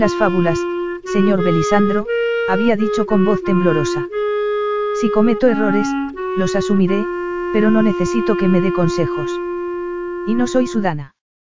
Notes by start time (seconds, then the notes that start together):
0.00 F4
1.03 F#4
1.35 G#4
2.05 A#4
2.76 G#4
3.06 F#4
3.41 F4
4.08 G#4
5.42 C#4
6.13 F#4
6.84 F4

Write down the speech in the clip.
las fábulas, señor Belisandro, había dicho con voz temblorosa. Si cometo errores, los asumiré, pero no necesito que me dé consejos. Y no soy sudana.